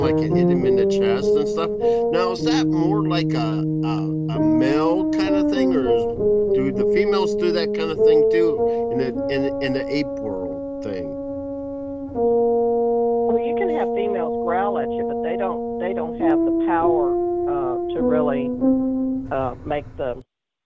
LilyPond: \new Staff \with { instrumentName = "tuba" } { \time 4/4 \tempo 4 = 100 dis8 f8 g4 gis4 ais4 | dis2.~ dis16 dis'8.~ | dis'8. d'8 c'8 ais8 gis8 g8 gis8.~ | gis4~ gis16 a4 ais4 cis'8.~ |
cis'1~ | cis'16 ais2.~ ais8.~ | ais2. e'4 | f'2 b4 c'4 | }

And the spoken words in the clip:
like it hit him in the chest and stuff. Now, is that more like a a, a male kind of thing, or is, do the females do that kind of thing too in the in in the ape world thing? Well, you can have females growl at you, but they don't. They don't have the power uh, to really uh, make the